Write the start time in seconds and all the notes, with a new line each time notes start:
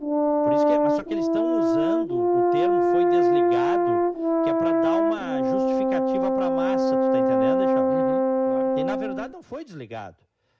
0.00 D4
1.06 E4
2.08 F4
4.13 E4
5.18 C4